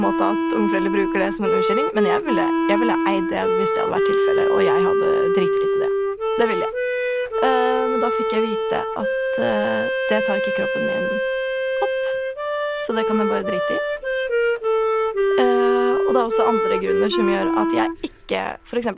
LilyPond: \new Staff \with { instrumentName = "clarinet" } { \time 4/4 \tempo 4 = 107 e'2~ e'8 a'4 gis'8 | e'2 a'4 g'4~ | g'2. a'4 | b'4 a'2. |
c''1~ | c''2 d''4 a'4 | d''4 c''8 ais'8 a'4 g'4~ | g'4 a'4 g'8 f'8 e'4 | }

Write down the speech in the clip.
en måte at unge foreldre bruker det som en unnskyldning, men jeg ville, jeg ville eid det hvis det hadde vært tilfellet, og jeg hadde driti litt i det. Det ville jeg. Eh, men da fikk jeg vite at eh, det tar ikke kroppen min opp, så det kan jeg bare drite i. Eh, og det er også andre grunner som gjør at jeg ikke f.eks.